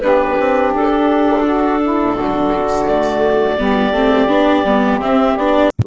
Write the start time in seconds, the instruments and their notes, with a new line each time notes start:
0.00 bassoon B3, viola D4, saxophone G4, clarinet B4
0.39 bassoon C4
0.74 bassoon D4, clarinet A4
1.44 saxophone F#4
1.82 saxophone E4
2.15 bassoon D3, saxophone F#4
2.85 viola A3, clarinet D5
3.58 bassoon G3, viola B3, saxophone G4
3.91 bassoon A3, viola C4
4.27 bassoon B3, viola D4
4.64 bassoon G3, viola B3
4.99 bassoon C4, viola C4, clarinet E5
5.37 bassoon B3, viola D4, clarinet D5